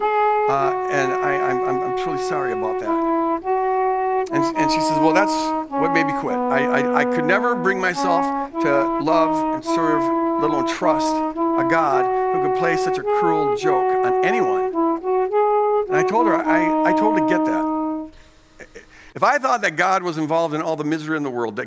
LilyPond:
\new Staff \with { instrumentName = "saxophone" } { \time 4/4 \tempo 4 = 106 gis'4 fis'2.~ | fis'4 e'4 fis'4. e'8 | dis'2 cis'4 b4~ | b2 cis'4 e'4 |
dis'4 e'2 dis'4 | e'4 fis'2 gis'4 | fis'2 e'8 fis'8 gis'4 | fis'8 e'8 dis'2. | }